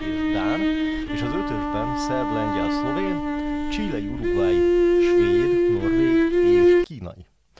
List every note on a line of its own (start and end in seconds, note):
0.00 1.05 D#4
1.07 4.22 D4
4.22 5.80 F4
5.81 6.31 E4
6.31 6.84 F4